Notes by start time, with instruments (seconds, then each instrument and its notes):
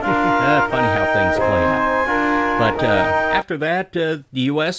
0.00 double bass D4, trombone F4, flute A#4, clarinet F5
0.68 double bass D#4, trombone D#4, clarinet G5
1.38 double bass C4, flute C5, clarinet G#5
2.05 double bass D4, trombone F4, flute A#4
2.76 trombone D#4, double bass D#4, clarinet G5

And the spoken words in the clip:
uh, funny how things play out. But uh, after that, uh, the U.S.